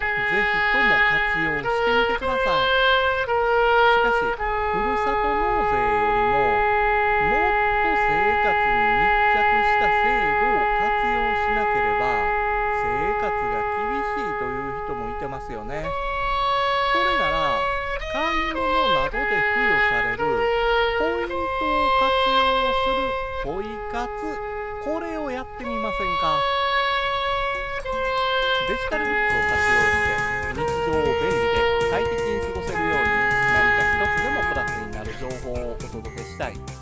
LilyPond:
\new Staff \with { instrumentName = "oboe" } { \time 4/4 \tempo 4 = 55 gis'4. ais'8 c''4 ais'4 | gis'1~ | gis'1~ | gis'2~ gis'8 cis''4.~ |
cis''8 dis''8 c''8 gis'4 ais'4 c''8~ | c''4. gis'2 cis''8~ | cis''4. c''4 gis'4. | ais'2 gis'2 | }